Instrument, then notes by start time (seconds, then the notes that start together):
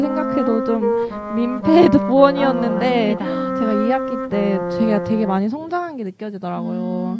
bassoon
0.00 C4
0.79 A#3
1.10 G#3
1.61 G3
2.14 F3
3.21 C4
4.29 F3